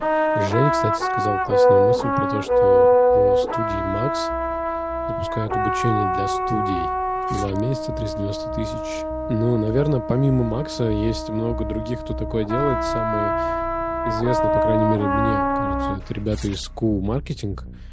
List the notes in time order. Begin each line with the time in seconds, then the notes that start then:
0.00 D#4
0.51 E4
1.00 F#4
1.49 B3
2.01 C#4
2.47 B3
3.50 E4
5.50 F#4
7.49 D#4
12.49 E4
14.24 D#4
14.99 C#4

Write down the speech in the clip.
Женя, кстати, сказал классную мысль про то, что в студии Max запускают обучение для студий. Два месяца, 390 тысяч. Ну, наверное, помимо Макса есть много других, кто такое делает. Самые известный, по крайней мере, мне кажется, это ребята из School Marketing.